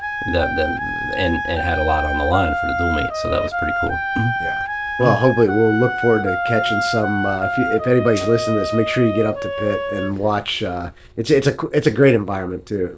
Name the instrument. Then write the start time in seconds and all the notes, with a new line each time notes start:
clarinet
0.00 G#5
0.39 G5
0.78 G#5
1.55 G5
2.32 F5
3.10 D#5
3.50 F5
3.89 G5
4.66 G#5
5.47 F#5
6.24 F5
7.01 F#5
7.39 F5
7.78 D#5
9.34 C#5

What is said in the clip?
the, the and and had a lot on the line for the dual meet, so that was pretty cool. yeah. Well, hopefully we'll look forward to catching some. Uh, if you, if anybody's listening to this, make sure you get up to Pitt and watch. Uh, it's it's a it's a great environment too.